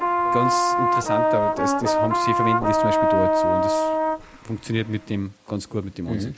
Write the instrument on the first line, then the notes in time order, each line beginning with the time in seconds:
trombone
0.00 F4
1.05 D#4
1.56 C#4
1.85 D#4
2.09 F4
2.63 D#4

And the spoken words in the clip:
ganz interessant, das, das haben sie verwenden das zum Beispiel da halt so und das funktioniert mit dem ganz gut mit dem Onset mhm.